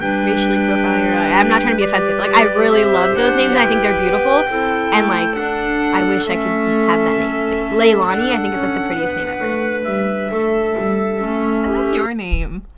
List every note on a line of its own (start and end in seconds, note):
0.00 2.66 G3
0.00 1.80 D4
0.00 2.69 B4
0.00 1.79 G5
1.80 4.49 G4
1.80 2.69 D5
2.66 3.11 C4
2.66 3.59 C5
2.66 3.15 E5
3.14 3.58 D4
3.14 3.56 F#5
3.56 4.03 E4
3.56 4.48 B4
3.56 5.35 G5
4.03 4.48 B3
4.49 4.92 C4
4.49 5.34 E4
4.49 8.97 A4
4.92 5.37 A3
5.34 6.24 D4
5.34 6.26 D4
5.34 6.24 F#5
6.26 8.05 A3
6.26 8.07 C#4
6.26 8.05 E5
8.07 11.19 D4
8.07 8.51 D4
8.07 9.83 F#5
8.51 8.95 C#4
8.95 9.40 B3
8.95 10.31 B4
9.40 9.85 A3
9.83 10.30 G3
9.83 12.06 E5
10.30 10.75 A3
10.30 11.65 A4
10.77 11.21 G3
11.19 12.06 A3
11.19 12.06 C#4
11.65 12.06 G4